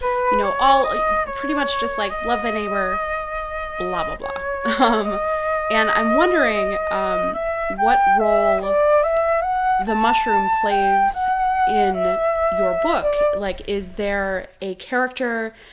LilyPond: \new Staff \with { instrumentName = "flute" } { \time 4/4 \tempo 4 = 143 b'4 cis''4 dis''4 cis''4~ | cis''4 dis''2.~ | dis''2 cis''2 | dis''1~ |
dis''4. e''4 g''4 e''8~ | e''8 d''4 e''4 fis''4 a''8~ | a''4. g''4 fis''4.~ | fis''8 e''2~ e''8 d''4 | }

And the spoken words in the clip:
you know, all pretty much just like love the neighbor, blah blah blah. Um, and I'm wondering um, what role the mushroom plays in your book? Like is there a character